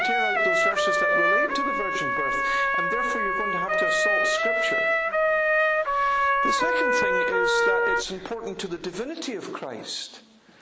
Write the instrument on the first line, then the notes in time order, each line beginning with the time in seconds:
trumpet
0.00 F#5
0.36 E5
0.75 D5
1.49 C#5
3.68 D#5
4.37 E5
5.11 D#5
5.85 C#5
6.59 B4
7.31 A#4